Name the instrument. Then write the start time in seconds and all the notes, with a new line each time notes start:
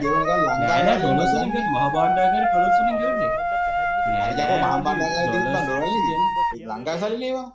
flute
0.02 C#5
0.24 D#5
0.48 F5
0.97 F#5
1.48 G#5
1.94 F#5
2.42 F5
2.91 D#5
3.37 F5
4.32 F#5
4.83 G#5
5.80 A#5